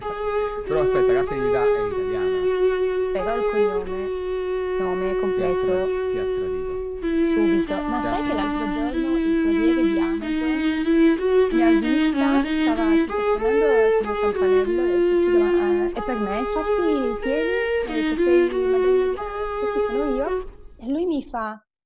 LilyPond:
\new Staff \with { instrumentName = "viola" } { \time 4/4 \tempo 4 = 94 gis'4 fis'4 gis'4 fis'4~ | fis'4 gis'4 fis'2~ | fis'2. e'4 | d'2 e'2 |
dis'4 e'8 fis'8 e'8 dis'8 cis'8 dis'8 | e'8 gis'8 a'4 gis'8 fis'8 f'4~ | f'4 gis'2 ais'4 | dis'8 f'8 fis'4 gis'4.~ gis'16 fis'16 | }